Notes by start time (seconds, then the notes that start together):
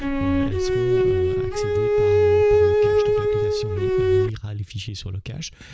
0.00 C#4
0.51 F#4
1.51 G#4
3.77 F#4